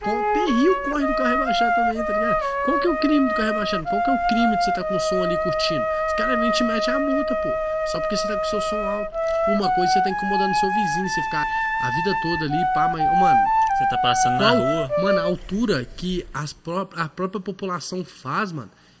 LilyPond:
\new Staff \with { instrumentName = "flute" } { \time 4/4 \tempo 4 = 125 gis'4 cis''4 dis''4 f''4 | dis''4 cis''4 dis''2 | f''2 dis''2~ | dis''1~ |
dis''2. e''4 | fis''4 gis''2 a''4~ | a''2 fis''4 g''4 | a''8 g''8 fis''4 e''4 d''4 | }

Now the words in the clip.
perriam corre do carro rebaixado também, tá ligado? Qual que é o crime do carro rebaixado? Qual que é o crime de você estar com o som ali curtindo? Os caras vêm te metem a multa, pô. Só porque você tá com o seu som alto. Uma coisa você tá incomodando seu vizinho, você ficar a vida toda ali, pá, mas, mano, Você tá passando na qual- rua. Mano, a altura que as pró a própria população faz, mano,